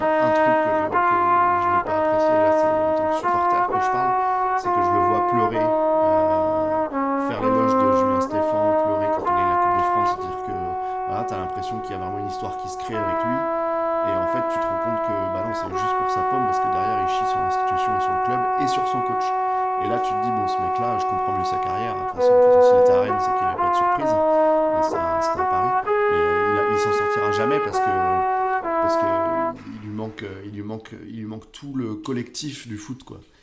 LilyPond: \new Staff \with { instrumentName = "trombone" } { \time 4/4 \tempo 4 = 65 dis'4 f'4 dis'4. f'8 | fis'4 f'4 dis'4. cis'8 | c'4 dis'4 f'4 fis'4~ | fis'2 e'2~ |
e'4 fis'2.~ | fis'1 | b4 fis'8 f'8 dis'4 e'8 fis'8 | gis'2 fis'4 e'4 | }